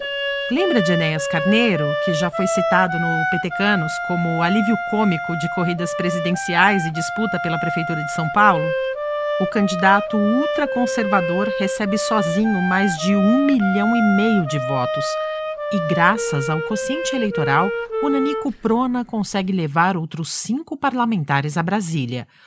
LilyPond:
\new Staff \with { instrumentName = "clarinet" } { \time 4/4 \tempo 4 = 104 cis''4 d''4 cis''4 d''4 | e''4 fis''4 f''2~ | f''2 d''4 g''4 | f''2~ f''8 c''4 d''8~ |
d''8 dis''4 d''4 c''4.~ | c''8 d''4 g''4 dis''4 f''8~ | f''4 dis''2 d''4 | ais'4 c''4 ais'4 a'4 | }